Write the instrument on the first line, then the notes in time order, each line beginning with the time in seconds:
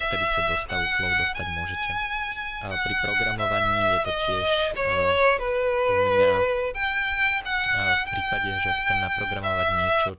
violin
0.00 E5
0.69 F#5
1.34 G#5
2.69 F#5
3.38 E5
4.04 D#5
4.76 C#5
5.38 B4
6.74 G5
7.45 F#5
8.06 G5
9.43 E5